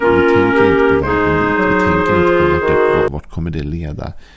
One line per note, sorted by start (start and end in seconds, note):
0.00 1.03 A#3
0.00 1.04 C#4
0.00 0.53 F4
0.00 1.01 A#4
0.53 1.03 G4
1.02 1.56 G#3
1.02 2.08 D#4
1.02 3.08 G#4
1.02 3.08 C5
1.56 2.05 F#3
2.05 2.56 F3
2.05 2.61 F4
2.60 3.08 D#3
2.60 3.08 F#4